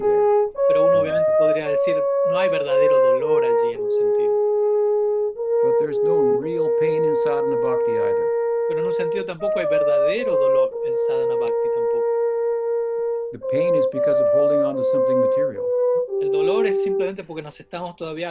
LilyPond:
\new Staff \with { instrumentName = "horn" } { \time 4/4 \tempo 4 = 112 gis'4 cis''4 dis''4 cis''4~ | cis''4 c''4 ais'4 gis'4~ | gis'2 ais'4 gis'4 | ais'1~ |
ais'4. dis''8 d''4 c''4 | ais'1~ | ais'4 c''4 d''4. c''8~ | c''4 b'4 g'2 | }